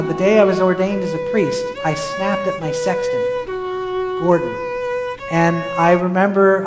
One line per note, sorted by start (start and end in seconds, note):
0.00 0.86 F#4
0.90 1.75 B4
1.75 2.60 C#5
2.61 3.46 B4
3.46 4.31 F#4
4.31 5.17 B4
5.19 6.02 C#5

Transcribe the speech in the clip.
the day I was ordained as a priest, I snapped at my sexton. Gordon. And I remember